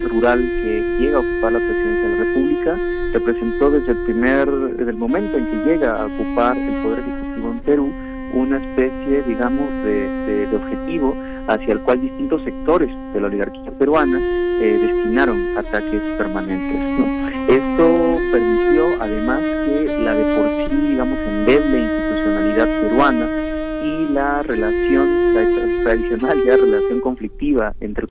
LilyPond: \new Staff \with { instrumentName = "viola" } { \time 4/4 \tempo 4 = 71 f'1~ | f'2 dis'4 cis'4~ | cis'4 c'2.~ | c'1~ |
c'8 f'2 dis'4 cis'8~ | cis'8 c'4 f'4 dis'4 d'8~ | d'8 dis'2.~ dis'8~ | dis'4 f'2 g'4 | }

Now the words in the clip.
rural que llega a ocupar la presidencia de la República, representó desde el primer, desde el momento en que llega a ocupar el poder ejecutivo en Perú, una especie, digamos, de, de, de objetivo hacia el cual distintos sectores de la oligarquía peruana eh, destinaron ataques permanentes. ¿no? Esto permitió además que la de por sí, digamos, endeble institucionalidad peruana y la relación, la tradicional ya relación conflictiva entre el